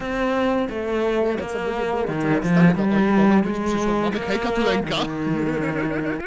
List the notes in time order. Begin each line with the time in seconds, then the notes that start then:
0.00 C4
0.69 A3
1.39 A#3
2.08 D#3
2.42 F3
2.75 G3
3.43 G#3
4.14 A#3
4.83 D#3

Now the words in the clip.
Nie no, co by nie było, to jak Stary, no oni mogą być przyszłą... Mamy Hejka Tulenka!